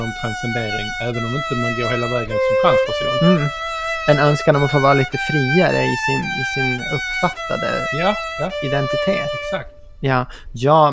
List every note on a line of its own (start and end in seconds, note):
0.00 1.13 F#5
1.13 2.26 E5
2.30 2.86 C5
2.86 3.37 D5
3.37 4.50 E5
4.53 5.10 F#5
5.12 5.68 G5
5.68 6.22 A5
6.22 6.78 G5
6.78 7.35 F#5
7.36 8.49 E5
8.50 9.63 D5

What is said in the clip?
om transcendering, även om inte man går hela vägen som transperson. mm. En önskan om att få vara lite friare i sin, i sin uppfattade Ja, ja, identitet. exakt. Ja, ja,